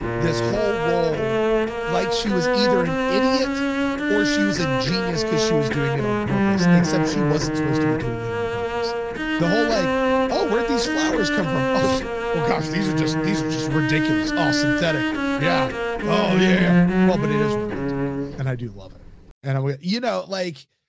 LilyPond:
\new Staff \with { instrumentName = "cello" } { \time 4/4 \tempo 4 = 105 ais,4 ais4 a4 ais4 | b4 c'4 cis'4 d'4 | c'8 ais8 a4 ais8 gis8 g8 f8 | dis8 d8 dis4 ais2 |
dis'8 d'8 c'4 ais4 dis'8 d'8 | c'4 ais4 dis2 | dis'4 d'4 dis'8 cis'8 c'8 ais8 | gis8 fis8 f8 fis8 gis4 cis4 | }